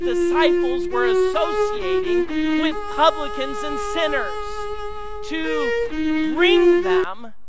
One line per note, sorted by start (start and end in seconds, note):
0.01 0.90 F4
0.90 1.33 F#4
1.33 1.79 G#4
1.81 2.04 F#4
2.04 2.27 F4
2.29 2.70 D#4
2.70 5.43 G#4
5.44 5.89 A#4
5.90 6.36 D#4
6.38 6.83 F4
6.83 7.04 F#4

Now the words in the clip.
disciples were associating with publicans and sinners to bring them